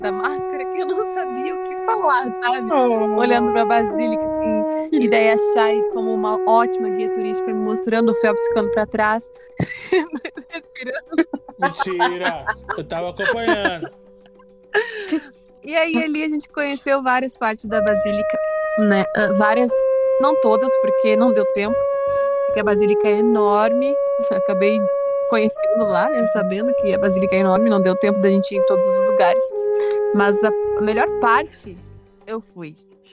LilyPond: \new Staff \with { instrumentName = "horn" } { \time 4/4 \tempo 4 = 61 fis'2. gis'4 | dis'4 gis'4 fis'2 | ais'4 b'2.~ | b'1~ |
b'2 dis''4. cis''8 | c''2 cis''4 gis'4 | cis''2 dis''4 cis''4~ | cis''4 c''4 gis'2 | }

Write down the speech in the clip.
da máscara que eu não sabia o que falar, sabe? Oh. Olhando pra Basílica, assim, e daí a Chay como uma ótima guia turística me mostrando o Phelps ficando pra trás, respirando. Mentira! Eu tava acompanhando. E aí ali a gente conheceu várias partes da Basílica, né? Ah, várias, não todas, porque não deu tempo, porque a Basílica é enorme. Acabei conhecendo lá, né? Sabendo que a Basílica é enorme, não deu tempo da gente ir em todos os lugares. Mas a, melhor parte eu fui,